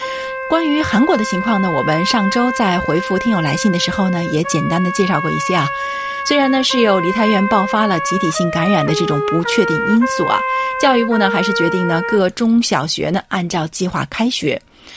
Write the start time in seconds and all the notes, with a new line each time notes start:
0.00 C5
4.43 C#5
6.69 C5
7.77 C#5
8.33 D#5
8.86 G#4
9.43 A#4
10.01 C5
11.11 A#4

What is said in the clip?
关于韩国的情况呢，我们上周在回复听友来信的时候呢，也简单的介绍过一些啊。虽然呢是有梨泰院爆发了集体性感染的这种不确定因素啊，教育部呢还是决定呢各中小学呢按照计划开学。